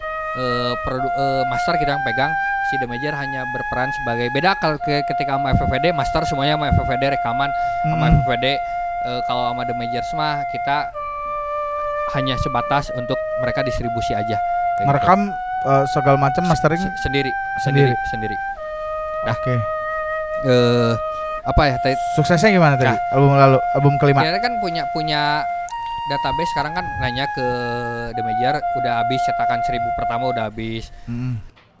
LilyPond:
\new Staff \with { instrumentName = "flute" } { \time 4/4 \tempo 4 = 63 dis''4 f''4 g''4 gis''4~ | gis''4 f''2.~ | f''2.~ f''8 d''8~ | d''4. dis''4 f''4. |
fis''4. g''2 dis''8~ | dis''2~ dis''8 f''4.~ | f''2. ais''4 | gis''4. fis''8 f''2 | }